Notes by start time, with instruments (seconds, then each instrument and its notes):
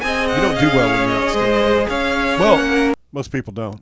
0.00 cello C4, viola G#4, violin D#5 G#5
0.28 violin F#5
0.54 cello C#4, violin F5
0.81 violin C#5
1.07 violin D#5
1.33 cello G#3, violin C5
1.89 cello C#4, violin C#5 F5
2.37 cello A#3, viola C#4, violin F#5
2.70 violin A#4